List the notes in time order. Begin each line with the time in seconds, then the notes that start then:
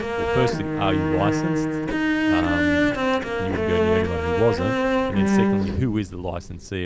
0.00 A#3
0.53 D#3
1.91 D#4
2.44 D4
2.95 C4
3.23 A#3
3.56 A3
4.05 A#3
4.57 C4
5.14 G3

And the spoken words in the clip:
well, firstly, are you licensed? Um, and you wouldn't go near anyone who wasn't. And then secondly, who is the licensee?